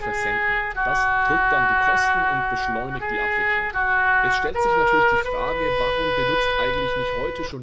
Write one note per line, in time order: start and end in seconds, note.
0.00 0.75 G#4
0.75 2.99 F#4
2.99 3.73 G#4
3.73 4.48 F#4
4.54 5.24 A#4
5.24 7.49 B4